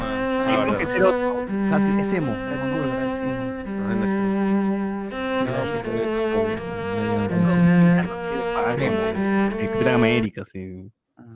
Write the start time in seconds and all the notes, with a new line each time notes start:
0.00 C4
0.74 B3
1.48 G3
2.20 C4
3.65 G3
5.11 C4
5.49 A#3
5.84 A3
6.57 A#3
7.29 F3
8.04 A#3
8.79 A3
9.14 G3
9.51 A3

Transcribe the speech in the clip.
Ahí Ah, verdad. que ser otro. Es emo. Red No, no sea Skull. emo. No, ese- No, pues es más obvio. Ya no tiene chiste. villano así de Falcon. De- El Capitán América, sí.